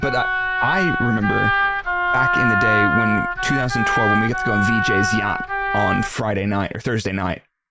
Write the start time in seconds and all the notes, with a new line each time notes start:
0.00 F#4
1.21 G4
1.85 F4
3.36 F#4
3.69 G4
4.31 F#4
5.47 G4